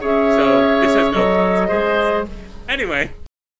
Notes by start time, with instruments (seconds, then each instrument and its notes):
0.00 bassoon C#4, clarinet G#4, oboe C#5, flute E5
1.11 bassoon F#3, clarinet A4, flute D#5
1.67 bassoon G#3, clarinet G#4, oboe C5